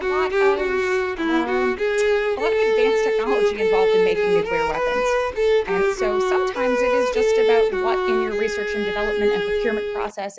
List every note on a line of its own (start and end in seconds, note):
0.01 0.31 F#4
0.31 0.57 G4
0.57 1.16 F#4
1.17 1.47 E4
1.47 1.77 F#4
1.77 2.37 G#4
2.38 3.25 A4
3.25 3.55 G#4
3.58 4.15 A4
4.15 4.44 G#4
4.44 4.72 A#4
4.72 5.32 B4
5.35 5.65 A4
5.67 5.97 G4
5.97 6.54 F#4
6.54 7.13 B4
7.13 7.72 A4
7.72 8.30 F#4
8.30 10.08 G#4